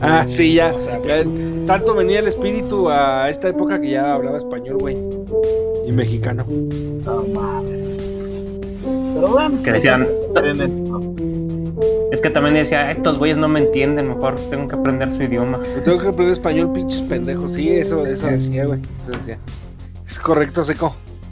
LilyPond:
\new Staff \with { instrumentName = "tuba" } { \time 4/4 \tempo 4 = 102 b,4 b4 e4 a4 | b4 cis'4 d'4 b4 | g4 a4 a,4 d4 | g2. c'4~ |
c'8 b8 a8 g8 f4 e4 | a4 b4 c'4 a4 | b4 c'4 b2 | c'4 f4 g4 c4 | }